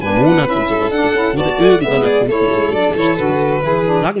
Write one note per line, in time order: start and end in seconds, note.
0.00 0.47 B3
0.00 0.45 D4
0.00 0.68 B4
0.00 0.23 G#5
0.26 0.48 F#5
0.45 0.90 C#4
0.45 0.90 E4
0.45 0.91 E5
0.69 1.36 A4
0.90 1.13 D4
0.90 1.14 D4
0.90 1.36 F#5
1.13 1.36 C#4
1.13 1.33 E4
1.33 1.58 B3
1.33 1.78 F#4
1.33 1.80 D5
1.33 1.61 A5
1.58 1.80 A3
1.58 1.70 G#5
1.70 1.81 F#5
1.80 2.27 G#3
1.80 2.26 B3
1.80 2.03 E5
2.03 2.26 G#4
2.03 2.26 D5
2.27 2.49 A3
2.27 2.72 E4
2.27 3.62 A4
2.27 2.72 C#5
2.51 2.70 G#3
2.70 2.92 F#3
2.70 2.95 D4
2.70 2.94 D5
2.94 3.17 E3
2.94 3.17 E4
2.94 3.16 C#5
3.16 3.63 D3
3.16 3.60 F#4
3.16 4.06 B4
3.60 4.07 E3
3.60 3.83 E4
3.60 4.07 G#4
3.84 4.07 D4